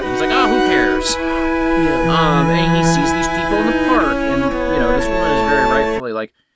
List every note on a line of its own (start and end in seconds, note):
0.00 1.00 D#4
0.00 1.00 F#4
0.00 4.00 B4
0.00 1.00 F#5
1.00 2.00 E4
1.00 6.00 E4
1.00 4.97 G#5
2.03 3.02 E3
3.02 3.51 E4
3.51 4.01 D#4
4.03 4.52 C#4
4.03 6.00 C#5
4.52 5.02 B3
4.97 6.00 A3
4.97 5.97 A5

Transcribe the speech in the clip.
And he's like, oh, who cares? Yeah. Um, and he sees these people in the park, and you know, this woman is very rightfully like,